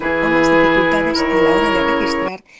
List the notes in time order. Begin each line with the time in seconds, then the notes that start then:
0.00 E3 E4 G#4 B4
1.14 D#3 A#4 C#5
1.73 C#3